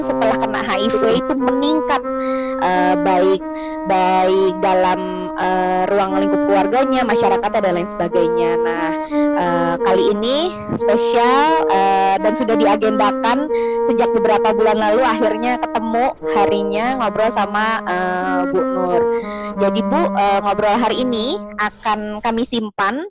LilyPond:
\new Staff \with { instrumentName = "bassoon" } { \time 4/4 \tempo 4 = 89 c4 c'4 b4 c'4 | d'4 dis'2.~ | dis'4 d'4 c'8 ais8 gis4 | ais4 dis'8 d'8 c'8 ais8 gis4 |
ais4 dis4 dis'8 d'8 c'4 | ais2 dis'2 | dis4 gis2 cis'8 c'8 | ais8 gis8 g4 gis2 | }